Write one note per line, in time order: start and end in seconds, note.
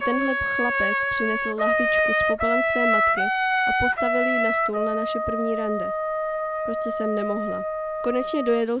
0.00 1.56 C#5
1.58 2.36 D#5
2.39 3.16 E5
3.16 3.95 F#5
3.96 4.72 E5
4.72 8.66 D#5